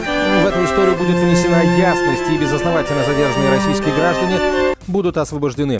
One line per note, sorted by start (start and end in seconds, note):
0.00 0.50 B3
0.00 0.49 D4
0.00 0.49 D5
0.00 0.47 G5
0.49 0.97 C4
0.49 0.97 G4
0.49 2.38 C5
0.49 0.96 E5
0.96 1.92 F3
0.96 2.86 F4
0.96 2.85 A5
1.92 2.15 F4
2.16 2.36 E4
2.36 2.60 D4
2.36 3.81 D5
2.62 2.85 C4
2.85 3.09 A#3
2.85 4.28 G4
2.85 3.80 A#5
3.10 3.33 A3
3.35 3.82 G3
3.81 4.28 C4
3.81 4.29 D#5
3.81 4.74 A5
4.28 4.74 D4
4.28 4.74 F#4
4.28 4.51 D5
4.51 4.74 C5